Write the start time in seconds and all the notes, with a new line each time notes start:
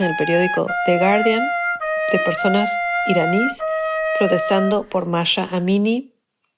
0.00 G#5
0.67 F5
1.80 D#5
2.37 F5
3.59 D#5